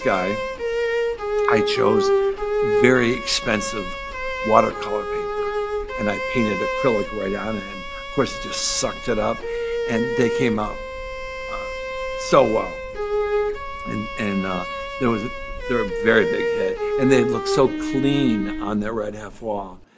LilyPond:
\new Staff \with { instrumentName = "viola" } { \time 4/4 \tempo 4 = 102 c''4 ais'4 gis'4 g'4 | gis'4 cis''2 c''4 | gis'2 c''2 | cis''1 |
ais'2 c''2~ | c''2 gis'4 cis''4~ | cis''2~ cis''8 b'8 ais'4~ | ais'8 gis'4 g'8 dis'2 | }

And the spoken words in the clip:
guy, I chose very expensive watercolor paper. And I painted acrylic right on it. And of course, it just sucked it up. And they came out uh, so well. And, and uh, there was they're a very big hit, and they looked so clean on that red half wall,